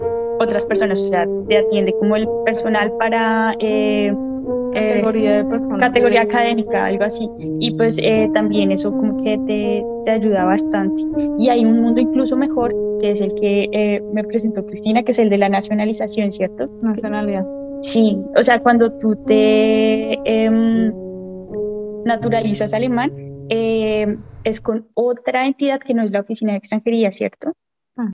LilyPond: \new Staff \with { instrumentName = "tuba" } { \time 4/4 \tempo 4 = 81 ais4 g4 a4 ais4~ | ais4 c'4 b4 c'4 | gis4 ais4 dis4 dis'8 d'8 | c'4 ais4 dis'4 d'4 |
dis'4 gis2.~ | gis2. cis'4~ | cis'2 c'4 cis'4 | fis4 gis4 cis2 | }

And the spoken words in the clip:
otras personas, o sea, te atiende como el personal para eh, categoría de categoría académica, algo así. Y pues eh, también eso como que te, te, ayuda bastante. Y hay un mundo incluso mejor, que es el que eh, me presentó Cristina, que es el de la nacionalización, ¿cierto? Nacionalidad. Sí, o sea, cuando tú te em, naturalizas alemán, es con otra entidad que no es la oficina de extranjería, ¿cierto?